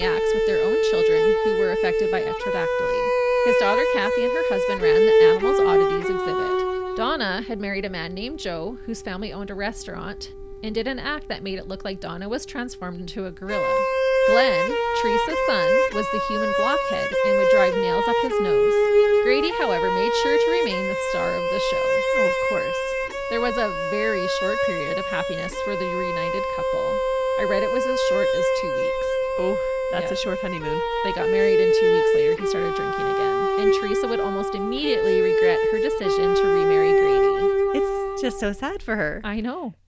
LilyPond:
\new Staff \with { instrumentName = "violin" } { \time 4/4 \tempo 4 = 50 a'2 b'2 | a'8 g'8 fis'4 g'2~ | g'2.~ g'16 c''8.~ | c''16 ais'8 c''8 cis''4 c''8 ais'8 gis'8.~ |
gis'16 ais'4 c''2 cis''8.~ | cis''4~ cis''16 c''2~ c''8.~ | c''4. ais'8 a'4 g'4~ | g'4 a'4 g'2 | }